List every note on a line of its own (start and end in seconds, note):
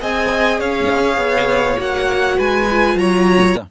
0.00 0.60 C4
0.00 1.77 G#4
0.00 0.59 D#5
0.00 0.60 G#5
0.59 1.17 C#4
0.59 2.37 C#5
0.59 1.78 F5
1.17 1.76 B3
1.77 2.37 A#3
1.77 2.66 F#4
1.77 2.39 F#5
2.37 2.95 G#3
2.37 2.97 B4
2.37 2.98 G#5
2.70 3.57 F4
2.95 3.54 F#3
2.95 3.57 C#5
2.95 3.57 A#5